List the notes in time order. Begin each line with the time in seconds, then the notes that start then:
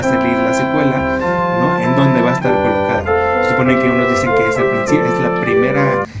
0.00 C4 E4 C5 G5
1.20 F3 F4 A5
1.82 E4
2.41 G3 D4 B4 G5
3.04 A3 A4 C5 F5
3.33 B3
3.64 C4 G4 E5
3.94 B3
4.25 A3 F4 F5
4.55 G3 G4 E5
4.86 F3 A4 D5
5.45 G3 G4 B4
5.76 F4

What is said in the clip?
a salir la secuela, ¿no? En dónde va a estar colocada. Se supone que unos dicen que es al principio, es la primera